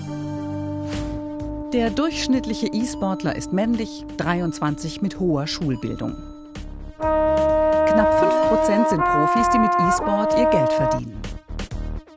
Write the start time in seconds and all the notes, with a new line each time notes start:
0.00 D4
7.00 D#4
8.98 F4
10.00 D#4